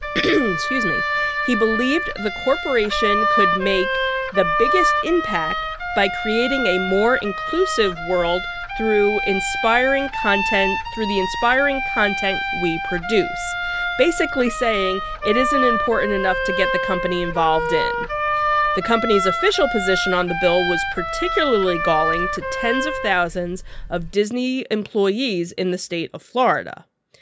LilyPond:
\new Staff \with { instrumentName = "oboe" } { \time 4/4 \tempo 4 = 83 d''2. f''4 | d''4 c''4 d''4 dis''4 | f''2 dis''4 f''4 | g''2 a''4 ais''4 |
g''2 f''2 | dis''4 d''4 c''2 | ais'4 d''4 e''4 f''4 | g''4 e''4 d''4 c''4 | }